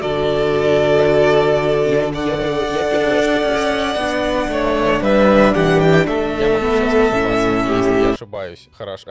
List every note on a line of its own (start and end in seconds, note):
0.00 2.90 D3
0.00 2.11 F#4
0.00 2.12 A4
0.00 2.11 D5
2.13 3.98 A4
2.13 4.50 D5
2.13 5.03 F#5
2.90 3.42 D4
3.42 3.95 C#4
3.95 4.47 B3
3.95 6.60 D4
4.48 5.00 A3
4.48 5.02 C#5
5.01 5.54 G3
5.01 5.54 B4
5.01 5.54 E5
5.54 6.06 E3
5.54 6.06 G4
5.54 5.80 F#5
5.80 6.06 G5
6.06 7.11 A3
6.06 7.66 A4
6.06 8.16 E5
6.60 7.12 B3
7.11 8.16 A2
7.11 8.16 C#4
7.66 8.16 G4